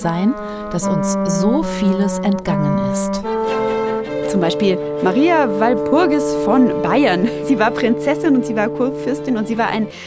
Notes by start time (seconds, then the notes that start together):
0.00 G#3
0.80 G3
1.60 F#3
2.45 G3
3.21 A3
4.04 D3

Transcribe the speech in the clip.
sein, dass uns so vieles entgangen ist? Zum Beispiel Maria Walpurgis von Bayern. Sie war Prinzessin und sie war Kurfürstin und sie war ein